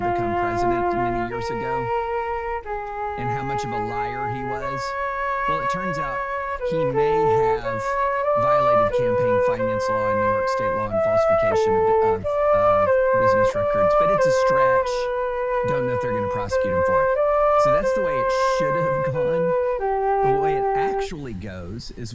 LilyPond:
\new Staff \with { instrumentName = "flute" } { \time 4/4 \tempo 4 = 91 f'2 ais'2 | gis'2. cis''4~ | cis''2 b'8 a'4 cis''8~ | cis''8 d''4 b'4 c''4.~ |
c''8 e''4 a'4 d''4 c''8~ | c''8 d''4 c''4 b'4.~ | b'4 c''4 d''4 c''4~ | c''4 b'4 g'2 | }